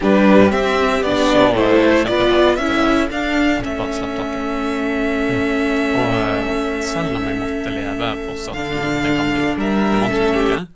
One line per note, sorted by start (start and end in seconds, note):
0.00 0.52 G3
0.00 0.49 D4
0.00 1.53 G4
0.00 0.51 B4
0.49 1.01 C4
0.49 1.02 C4
0.49 1.02 E5
1.02 1.54 B3
1.02 1.54 D4
1.02 1.54 D5
1.53 2.07 A3
1.53 2.06 E4
1.53 2.05 A4
1.53 2.05 C5
2.05 2.57 B3
2.05 2.59 F4
2.05 2.60 B4
2.05 2.55 D5
2.55 3.09 C#4
2.55 3.10 E4
2.55 9.57 A4
2.55 3.07 E5
3.10 3.60 D4
3.10 3.62 D4
3.10 3.62 F5
3.60 8.52 A3
3.60 8.51 C#4
3.60 8.52 E5
8.52 9.55 D3
8.52 10.08 D4
8.52 9.56 F5
9.56 10.08 G3
9.56 10.08 A#4
9.56 10.59 E5
10.08 10.59 A3
10.08 10.59 C#4
10.08 10.34 A4
10.34 10.59 G4